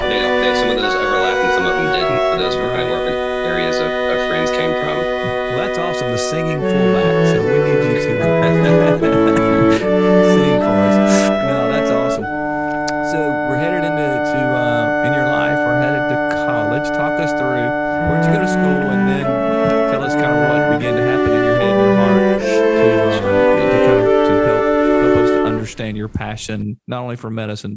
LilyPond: <<
  \new Staff \with { instrumentName = "clarinet" } { \time 4/4 \tempo 4 = 75 d''4 fis''4. e''8 dis''4~ | dis''1~ | dis''16 cis''4 b'2 a'8.~ | a'16 d''4 e''2 fis''8.~ |
fis''1~ | fis''1 | e''4 fis''4 d''2 | c''4 b'4 a'2 | }
  \new Staff \with { instrumentName = "viola" } { \time 4/4 b'4 cis''8 b'8 cis''4 b'4~ | b'1~ | b'16 a'2 gis'4 e'8.~ | e'16 a'4 b'4 a'4.~ a'16~ |
a'1~ | a'1~ | a'2. b'4 | a'4 g'2 fis'4 | }
  \new Staff \with { instrumentName = "horn" } { \time 4/4 fis'1~ | fis'1~ | fis'2~ fis'16 e'8 d'8 cis'8.~ | cis'16 d'2 cis'4 d'8.~ |
d'1~ | d'1 | cis'4 d'4 fis'4 g'8 fis'8 | e'4 d'2. | }
  \new Staff \with { instrumentName = "cello" } { \time 4/4 b4 ais2 b4~ | b1~ | b16 fis8 e8 d4 e4 a,8.~ | a,16 fis4 g4 a4 d8.~ |
d1~ | d2~ d8 e8 fis8 g8 | a4 d4 d'4 g4 | a4 b8 c'8 d'2 | }
>>